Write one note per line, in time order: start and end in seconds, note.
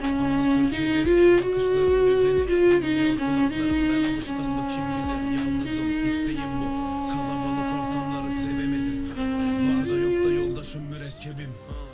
0.00 0.71 C#4
0.72 1.06 D#4
1.06 1.41 F4
1.41 2.47 F#4
2.47 2.81 F4
2.81 3.17 D#4
3.18 3.50 C#4
3.50 4.21 D#4
4.26 5.65 C#4
5.65 6.35 D#4
6.35 9.15 C#4
9.15 9.85 C4
9.85 10.55 F4